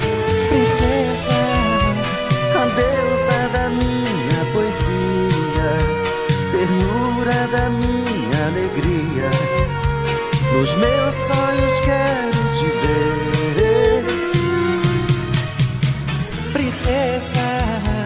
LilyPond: \new Staff \with { instrumentName = "violin" } { \time 4/4 \tempo 4 = 124 a'2~ a'8 d''8 cis''4 | d''2 c''4 ais'4~ | ais'1~ | ais'1~ |
ais'2. c''4 | ais'4. c''8 d''4 c''4~ | c''4 ais'2. | a'4 f'2. | }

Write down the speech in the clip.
Deusa da minha poesia, ternura da minha alegria. Nos meus sonhos quero te ver, princesa,